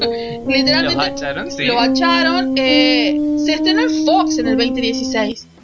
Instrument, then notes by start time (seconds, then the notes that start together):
tuba
0.00 A#3
0.45 C4
0.92 C#4
1.78 C4
2.66 D4
3.55 D#4
4.43 C4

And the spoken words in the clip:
Literalmente Los hacharon, sí. lo acharon. eh, se estrenó en Fox en el 2016.